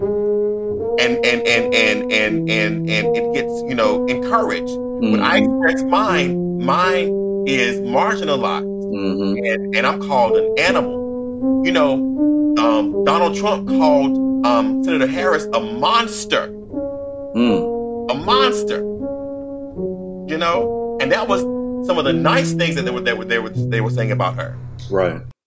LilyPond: \new Staff \with { instrumentName = "tuba" } { \time 4/4 \tempo 4 = 79 gis4 ais4 b4 e4 | ais4 b2 c'4 | f4 g2.~ | g4. a8 b4 c'4 |
d'4 g4 c'2 | gis2 cis'4 ais4 | gis4 cis'4 fis4 ais4 | b4 e4 fis4 b,4 | }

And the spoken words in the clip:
and and and and and and and it gets you know encouraged. Mm-hmm. When I mm-hmm. express mine, mine is marginalized, mm-hmm. and, and I'm called an animal. You know, um, Donald Trump called um, Senator Harris a monster, mm. a monster. You know, and that was some of the nice things that they were they were they were they were saying about her. Right.